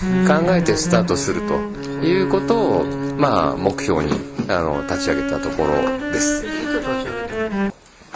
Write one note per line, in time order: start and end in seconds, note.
0.01 0.44 F#3
0.46 0.62 F3
0.62 0.83 D#3
0.85 1.06 F3
1.06 1.28 C#3
1.30 1.73 G#3
1.73 4.72 C#3
4.72 5.58 C#4
5.59 6.00 C4
6.00 6.42 D4
6.44 6.63 D#4
6.63 6.83 D4
6.83 7.04 C4
7.08 7.29 A#3
7.30 7.50 A3
7.50 7.70 G3